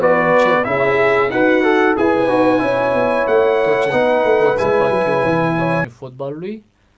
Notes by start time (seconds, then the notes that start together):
0.00 B3 F#4 B4 D5
0.63 C#4 E4 G#4 E5
1.29 D#4 F#4 B4 F#5
1.63 A4
1.96 E4 G#4 B4 G#5
2.28 D#4 F#4
2.58 C#4 E4 C#5
2.93 B3
3.27 A3 F#5
3.91 B3 D#4 B4
4.24 A3
4.58 G#3 E4 G#5
4.89 F#3
5.23 E3
5.58 C#5